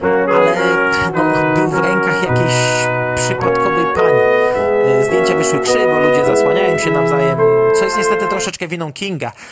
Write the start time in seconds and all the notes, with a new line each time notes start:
0.00 F#3 A#3 C#4 F#4
0.27 B3 G#4
0.55 C#4 F#4 A#4
1.12 D#3 D#4 B4
1.71 F#3 C#4 A#4
2.24 B2 D#4 B4
3.40 A#3 C#4 C#5
3.94 A3 B3 D#5
4.53 G#3 G#4 E5
5.07 A#3 C#4 F#4
5.66 B3 D#5
6.22 G#3 E4 E5
6.52 F#4
6.79 E3 E4 G#4
7.36 A3 A4 C5
7.90 F4